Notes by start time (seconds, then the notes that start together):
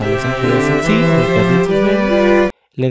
0.00 C3 C4 G4 E5
0.42 D3
0.83 E3 G4 C5
1.26 F3
1.65 G3 B4 D5
2.08 F4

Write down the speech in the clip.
a Los Ángeles FC de Carlitos Vela. Le